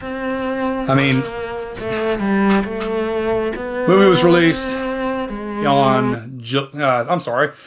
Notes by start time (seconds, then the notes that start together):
0.01 C4
0.88 A#3
1.79 A3
2.19 G3
2.64 A3
3.55 B3
4.42 C4
5.29 G#3